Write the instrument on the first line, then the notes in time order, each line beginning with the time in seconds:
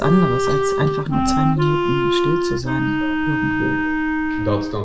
clarinet
0.01 G4
1.08 C4
1.56 F4
2.64 D#4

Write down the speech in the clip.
anderes, als einfach nur zwei Minuten still zu sein irgendwo. Dat dan